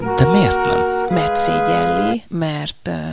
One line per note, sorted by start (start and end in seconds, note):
0.00 1.09 A#3
0.00 1.08 F#4
0.00 1.07 A#4
0.00 1.09 F#5
1.08 2.14 G#3
1.08 2.14 G#4
1.08 2.14 B4
1.08 2.14 F5